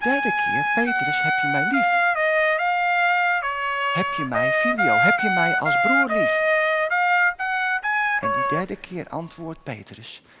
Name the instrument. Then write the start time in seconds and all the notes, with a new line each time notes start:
trumpet
0.00 G#5
0.86 F#5
1.73 F5
2.15 D#5
2.58 F5
3.42 C#5
4.33 D#5
4.77 F5
5.18 F#5
5.64 F5
6.08 D#5
6.90 F5
7.38 F#5
7.82 G#5
8.22 C#5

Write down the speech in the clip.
derde keer, Petrus, heb je mij lief? Heb je mij filio? Heb je mij als broer lief? En die derde keer antwoordt Petrus,